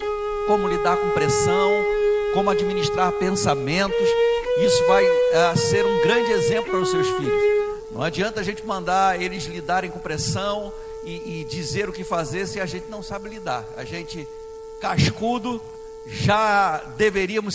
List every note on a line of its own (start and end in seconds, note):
0.00 3.86 G#4
3.87 4.43 A#4
4.44 5.54 B4
5.54 6.65 A#4
6.67 7.23 F#4
7.23 7.78 G#4
7.78 17.22 A4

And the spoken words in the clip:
como lidar com pressão, como administrar pensamentos. Isso vai uh, ser um grande exemplo para os seus filhos. Não adianta a gente mandar eles lidarem com pressão e, e dizer o que fazer se a gente não sabe lidar. A gente, cascudo, já deveríamos